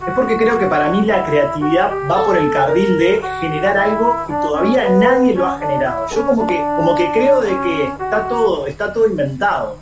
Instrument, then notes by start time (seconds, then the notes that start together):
trombone
0.00 F#4
1.10 E4
1.60 F#4
1.89 G4
2.15 A4
2.67 A#4
3.21 F#4
3.75 E4
4.29 D4
4.52 C#4
4.81 B3
5.34 C#4
5.59 D4
5.85 E4
6.14 C#4
6.37 D4
7.46 C#4
7.99 F#4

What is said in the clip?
es porque creo que para mí la creatividad va por el carril de generar algo que todavía nadie lo ha generado. Yo como que, como que creo de que está todo, está todo inventado.